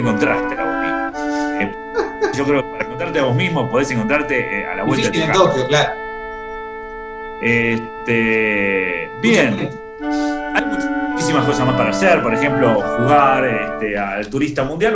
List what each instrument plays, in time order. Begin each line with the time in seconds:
0.00 bassoon B3, clarinet D4, oboe F#4, flute B4
0.55 bassoon C#4, clarinet E4, oboe E4, flute G5
1.11 bassoon D4, clarinet D4, oboe A4, flute F#5
1.66 bassoon A3, clarinet C#4, flute E5
9.99 clarinet D4, bassoon D4, flute F#5
10.53 bassoon C#4
11.09 bassoon B3, oboe B4
11.39 bassoon A3
11.66 bassoon G3, flute E5
12.25 bassoon A3, clarinet C#4, oboe A4
12.50 oboe G4
12.78 bassoon D3, clarinet A3, oboe F#4, flute D5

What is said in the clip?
encontraste a vos mismo. Eh, yo creo que para encontrarte a vos mismo podés encontrarte eh, a la vuelta de Difícil tu en. Tokio, claro. Este, bien, hay muchísimas cosas más para hacer, por ejemplo, jugar este, al turista mundial